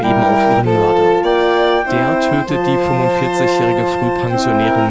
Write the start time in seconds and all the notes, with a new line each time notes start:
0.00 G3 E4 A#4 G5
0.63 F3 F4 A4 A5
1.22 A#3 D5 G5
1.85 C4 E4 C5
2.47 F3 F4 A5
4.29 C4 E4 G5
4.60 A#4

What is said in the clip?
eben auf ihren Mörder. Der tötet die 45-jährige Frühpensionärin